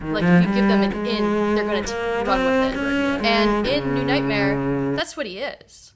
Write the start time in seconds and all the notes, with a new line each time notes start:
0.01 D#3
0.20 F3
0.45 G3
0.93 G#3
1.84 A#3
2.26 C4
2.74 C#4
3.19 G#3
3.68 C#3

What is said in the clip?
Like if you give them an in, they're gonna t- run with it. Right. Yeah. And in New Nightmare, that's what he is.